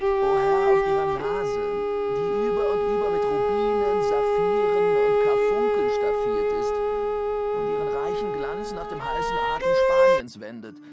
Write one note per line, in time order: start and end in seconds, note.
0.00 1.20 G4
1.21 9.00 G#4
9.00 9.60 A#4
9.61 10.21 C5